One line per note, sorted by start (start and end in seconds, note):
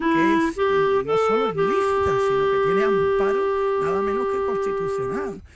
0.00 0.52 E4
0.55 1.05 G4
1.05 1.55 A4
1.55 5.36 G4